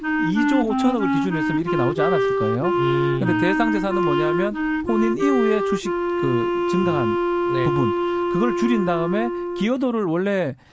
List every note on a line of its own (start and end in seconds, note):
0.00 0.32 D#4
0.32 0.65 D4
0.65 0.96 C4
0.96 1.27 C#4
1.27 1.60 D#4
1.64 1.94 F4
1.94 2.59 G4
2.60 3.21 F4
3.21 3.85 D#4
3.87 4.50 F4
4.50 4.83 D#4
4.84 5.16 F4
5.16 5.81 G4
5.83 9.68 F4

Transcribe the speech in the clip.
2조 5천억을 기준으로 했으면 이렇게 나오지 않았을 거예요. 음. 근데 대상 재산은 뭐냐면 혼인 이후에 주식 그 증가한 네. 부분 그걸 줄인 다음에 기여도를 원래